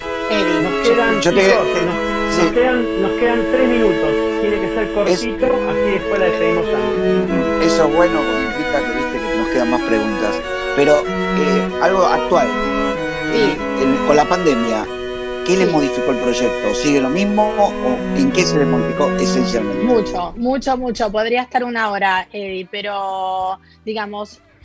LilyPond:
<<
  \new Staff \with { instrumentName = "violin" } { \time 4/4 \tempo 4 = 95 e''2 dis''4 e''4 | cis''1~ | cis''8 b'4 cis''4 dis''4 e''8~ | e''8 fis''2 gis''4.~ |
gis''8 fis''4 e''4 dis''4 e''8~ | e''8 fis''4 e''2 dis''8~ | dis''1~ | dis''4 cis''2 b'4 | }
  \new Staff \with { instrumentName = "violin" } { \time 4/4 b'4 cis''4 b'2 | a'1~ | a'8 b'4 a'2 b'8~ | b'8 cis''4 b'2 cis''8~ |
cis''4. ais'4 b'8 ais'8 b'8~ | b'4 ais'8 b'4 cis''4 b'8~ | b'1~ | b'4 gis'4 fis'2 | }
  \new Staff \with { instrumentName = "viola" } { \time 4/4 gis'2 fis'4 e'4~ | e'1~ | e'2~ e'8 fis'4 e'8~ | e'4. dis'4 e'4.~ |
e'8 fis'2. b8 | cis'8 dis'4 cis'8 b8 fis'4.~ | fis'1 | b2 ais4 dis'4 | }
  \new Staff \with { instrumentName = "cello" } { \time 4/4 e'8 dis'8 cis'4 b8 a8 gis4 | a1~ | a8 gis4 a4 gis8 fis8 gis8~ | gis8 a4 b4 e'8 dis'8 cis'8 |
b8 ais4 fis4 b4 gis8~ | gis8 dis4 gis4 ais4 b8~ | b2.~ b8 a8 | gis8 fis8 e4 fis4 b,4 | }
>>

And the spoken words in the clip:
Eddie. Nos quedan, Yo te- chicos, te- nos, sí. nos quedan, nos quedan tres minutos. Tiene que ser cortito, así después la despedimos, André. Eso es bueno porque implica que viste que nos quedan más preguntas. Pero eh, algo actual. El- el- con la pandemia, ¿qué le Sí. modificó el proyecto? ¿Sigue lo mismo o en qué se le modificó esencialmente? Mucho, mucho, mucho. Podría estar una hora, Eddie, pero digamos,